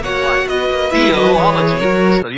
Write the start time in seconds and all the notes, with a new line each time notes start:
0.00 A#3 F#4 C#5 F#5
0.47 B3 B4 D#5
0.70 A#3
0.90 G#3 E4 E5
1.12 F#3 F#4 D#5
1.34 E3 G#4 C#5
1.78 F#3 F#4 A#4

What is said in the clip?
means life. Theology, the study